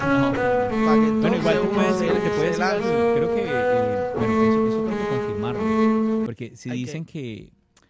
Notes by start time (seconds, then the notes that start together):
0.00 C#4
0.36 B3
0.70 A3
1.41 G#3
1.74 F#3
2.11 G#3
2.79 A#3
3.46 B3
4.19 A3
4.89 G#3
5.58 A3